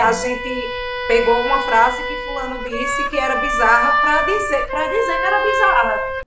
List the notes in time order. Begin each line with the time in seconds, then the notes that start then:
0.00 B4
2.71 C#5
3.11 D5
4.68 C5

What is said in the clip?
A Uhum. gente pegou uma frase que fulano disse que era bizarra para dizer, para dizer que era bizarra.